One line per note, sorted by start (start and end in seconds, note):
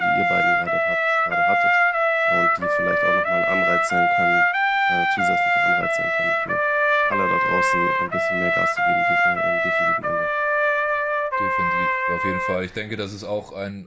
0.00 0.65 F5
0.66 1.30 E5
1.30 1.93 F5
1.93 2.57 E5
2.61 3.24 D5
3.24 3.89 E5
3.89 4.53 F5
4.53 5.17 G5
5.17 5.82 F5
5.82 6.46 E5
6.48 7.11 D5
7.11 8.08 C5
8.11 8.75 E5
8.76 9.35 F5
9.35 10.00 E5
10.03 11.31 D5
11.31 12.60 C5